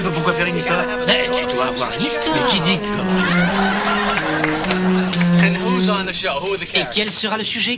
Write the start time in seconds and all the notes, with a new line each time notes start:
0.00 A#3
0.44 B3
1.86 A#3
2.31 B3
2.55 A#3
2.77 G#3
3.01 F#3
3.26 F3
3.48 G3
3.73 G#3
4.16 D#3
4.64 F#3
5.12 F3
5.56 F#3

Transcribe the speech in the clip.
Mais pourquoi faire une histoire? a Eh. Tu dois avoir une histoire. Mais Mais qui dit que tu dois avoir une histoire? And who's on the show? Who are the Et quel sera le sujet?